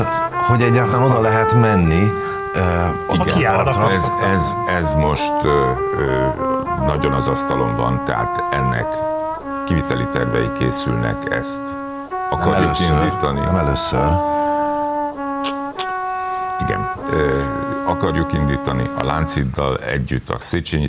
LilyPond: \new Staff \with { instrumentName = "trombone" } { \time 4/4 \tempo 4 = 99 e'8 f'8 g'4 a'4 g'4~ | g'2 f'2 | dis'8 d'8 f'8 g'8 dis'8 c'8 f'16 dis'16 cis'8~ | cis'4. f'4 dis'4 cis'8~ |
cis'1 | fis'2 e'4 d'4~ | d'4 cis'4 fis'2 | cis'1 | }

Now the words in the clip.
Azt... hogy egyáltalán oda lehet menni e, a Igen. akkor- Ez, ez, ez most ö, ö, nagyon az asztalon van, tehát ennek kiviteli tervei készülnek, ezt Nem akarjuk először, indítani. nem először. Igen. Akarjuk indítani a Lánciddal együtt a Széchenyi